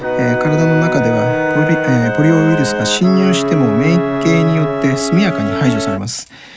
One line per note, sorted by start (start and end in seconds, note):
0.00 1.00 B2
0.00 3.00 D#4
0.00 1.99 B4
0.00 3.01 F#5
1.00 2.00 D#3
1.99 3.00 G#3
1.99 2.99 C5
3.00 4.98 C#3
3.00 5.98 C#4
3.00 5.47 G#4
3.00 5.98 E5
4.98 5.98 C#4
5.47 5.97 A4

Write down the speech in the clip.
えー、体の中ではポリ,、えー、ポリオウイルスが侵入しても免疫系によって速やかに排除されます。